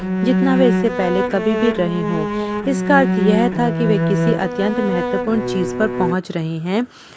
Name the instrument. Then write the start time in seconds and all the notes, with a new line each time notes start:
cello
0.00 F#3
0.86 B3
1.32 A3
1.75 G#3
2.63 F#3
3.54 E3
4.40 B3
5.28 B2